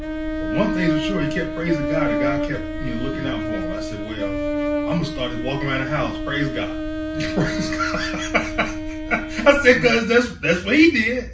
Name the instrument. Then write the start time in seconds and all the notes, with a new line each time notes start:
viola
0.00 D#4
1.66 D4
2.52 D#4
4.17 D4
5.00 D#4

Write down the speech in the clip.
but one thing's for sure, he kept praising God, and God kept, you know, looking out for him." I said, "Well, I'm gonna start just walking around the house, praise God, praise God." I said, "Cause that's that's what he did.